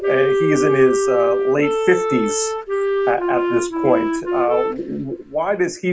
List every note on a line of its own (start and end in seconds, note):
0.00 1.58 G4
1.58 2.63 A4
2.66 3.17 G4
3.17 3.69 F4
3.69 4.22 E4
4.23 4.47 F4
4.47 4.74 A4